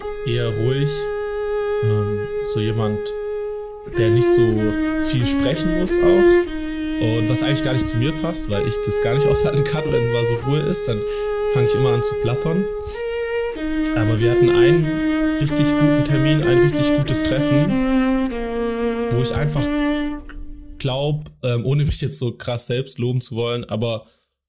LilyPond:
\new Staff \with { instrumentName = "viola" } { \time 4/4 \tempo 4 = 95 gis'1~ | gis'2~ gis'16 f'4 dis'8.~ | dis'16 cis'8 dis'8 f'4 dis'4.~ dis'16~ | dis'4. gis'2 ais'8~ |
ais'8 gis'2.~ gis'8~ | gis'8 ais'4 dis'4 f'4 dis'8~ | dis'8 d'4 dis'8 f'8 d'8 dis'8 d'8 | c'4 ais2 d'4 | }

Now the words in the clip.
eher ruhig, ähm, so jemand, der nicht so viel sprechen muss auch. Und was eigentlich gar nicht zu mir passt, weil ich das gar nicht aushalten kann, wenn mal so Ruhe ist, dann fange ich immer an zu plappern. Aber wir hatten einen richtig guten Termin, ein richtig gutes Treffen wo ich einfach glaube, ähm, ohne mich jetzt so krass selbst loben zu wollen, aber